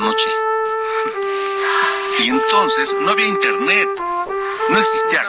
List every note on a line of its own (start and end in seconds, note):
0.00 1.13 A4
1.13 2.27 G4
2.30 2.86 A4
2.86 3.98 G4
3.98 4.26 F4
4.28 4.57 G4
4.58 5.15 A4